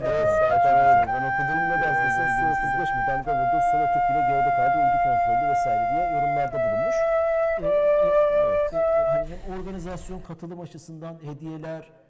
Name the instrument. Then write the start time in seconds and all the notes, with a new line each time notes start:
flute
0.00 D#5
0.50 F5
1.06 G5
3.25 F5
6.50 E5
7.61 D5
8.71 E5